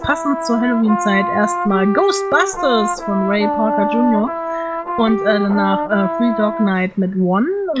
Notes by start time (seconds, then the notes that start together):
0.00 E4
0.87 F4
1.69 G4
2.55 F4
2.98 E4
3.38 D4
4.26 E4
4.86 F4
5.06 G4
5.53 D4
5.89 E4